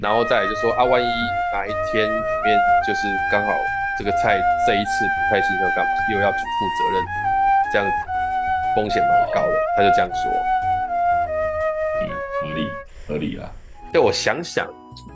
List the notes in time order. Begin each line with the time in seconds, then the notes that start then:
0.03 D#5
0.83 F5
1.64 D#5
2.42 F5
2.81 G5
4.03 F5
4.84 G5
6.44 A#5
7.06 G#5
7.24 G5
7.63 G#5
8.06 F#5
8.87 F5
9.28 D#5
9.66 F5
10.07 F#5
10.88 F5
11.26 D#5
12.07 C#5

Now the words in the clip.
然后再来就说啊，万一哪一天里面就是刚好。这个菜这一次不太行，要干嘛？又要负责任，这样风险蛮高的。他就这样说，嗯，合理合理啦。对，我想想